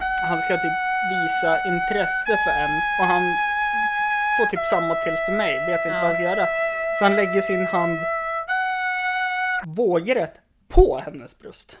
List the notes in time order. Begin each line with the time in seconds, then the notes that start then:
0.00 F#5
2.25 G#5
4.55 E5
8.48 F#5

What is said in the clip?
Han ska typ visa intresse för en och han får typ samma till som mig. Vet inte Ja. vad han ska göra. Så han lägger sin hand vågrätt på hennes bröst.